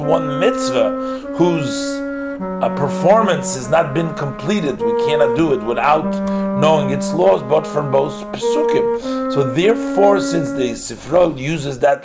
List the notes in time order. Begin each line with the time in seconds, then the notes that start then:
0.00 C4
1.21 C#4
2.38 F#3
3.61 G#3
4.78 A#3
5.41 G#3
6.00 G3
7.19 G#3
8.39 A#3
9.01 C4
9.58 C#4